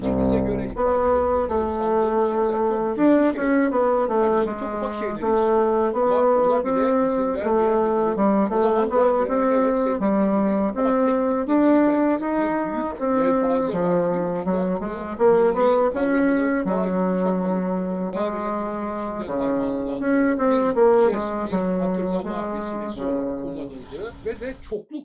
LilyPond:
\new Staff \with { instrumentName = "bassoon" } { \time 4/4 \tempo 4 = 81 c,4 b4 a2 | d'8 cis'8 b8 a8 gis4 a4 | b4 c'4 a4 g8 a8 | b8 c'4 g4 c'4 d'8~ |
d'8 dis'4 c'4 f4 fis8 | gis8 ais8 b8 cis'4 fis4.~ | fis8 gis4. cis4 cis'8 c'8 | ais8 gis8 fis4 gis4 cis4 | }